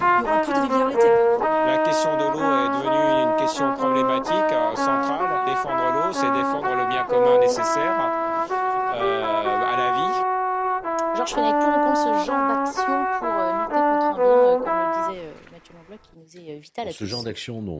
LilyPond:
\new Staff \with { instrumentName = "trombone" } { \time 4/4 \tempo 4 = 127 f'8 dis'8 cis'8 c'8 ais4 dis'4~ | dis'4 cis'4 dis'4. cis'8 | c'4 dis'4 cis'4 fis'4 | e'4 cis'4 fis'4 b4 |
e'2 fis'4 g'8 e'8 | fis'2. e'4 | d'2 cis'4 fis'4 | e'4 d'4 b4 e'4 | }